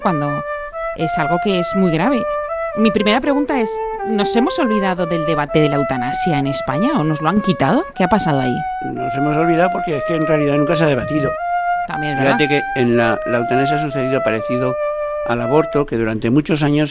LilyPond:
\new Staff \with { instrumentName = "flute" } { \time 4/4 \tempo 4 = 121 d''4. e''8 f''4 e''4 | d''4 e''8 d''8 c''8 b'8 a'4 | g'4 c''4 d''4 e''4 | fis''4 e''8 d''8 cis''2 |
fis''2 f''2 | dis''4 d''4 dis''4 f''4 | g''2 d''8 dis''8 f''4 | e''4 d''2 e''4 | }